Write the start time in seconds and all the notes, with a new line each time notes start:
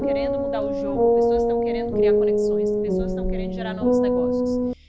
0.00 C#4
0.95 A#3
1.91 G#3
2.87 F#3
3.81 B3